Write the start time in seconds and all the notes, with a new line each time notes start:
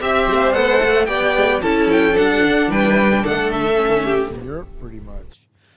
0.00 C4 G4 E5
0.24 C5
0.52 B3 A4 F#5
0.82 A3
1.05 B3 G4 D5 G5
1.61 C#4 E4 A4 A5
1.91 G5
2.12 D4 F#5
2.18 D4
2.70 G3 B4 G5
3.22 A3 A4 F#5
3.51 E5
3.74 C#4
4.04 G4